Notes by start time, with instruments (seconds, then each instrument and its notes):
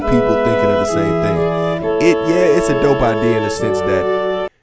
0.00 tuba G#3, horn B3, violin B4, clarinet E5
0.87 tuba E3, violin G#4
0.93 horn E4
1.35 clarinet D5
1.80 tuba A3, violin A4, clarinet C#5
2.66 tuba G#3
3.58 tuba F#3, horn F#4, clarinet D5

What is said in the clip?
people thinking of the same thing it yeah, it's a dope idea in the sense that